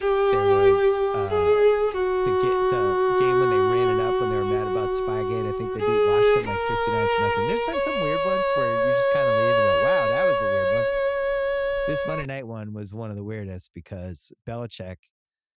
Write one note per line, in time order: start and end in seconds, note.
0.00 1.29 G4
1.29 1.93 G#4
1.93 5.79 F#4
5.79 6.43 G#4
6.45 7.72 A#4
7.72 12.23 C#5